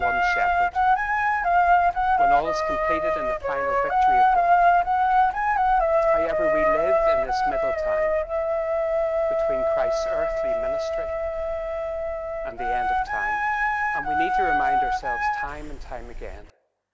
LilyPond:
\new Staff \with { instrumentName = "flute" } { \time 4/4 \tempo 4 = 124 f''4. fis''8 gis''4 f''4 | fis''8 f''8 dis''2 cis''4 | fis''4 f''4 fis''4 gis''8 fis''8 | e''4 dis''4 e''4 fis''8 e''8 |
dis''4 e''2.~ | e''1~ | e''2 fis''4 gis''4~ | gis''4 fis''2 gis''4 | }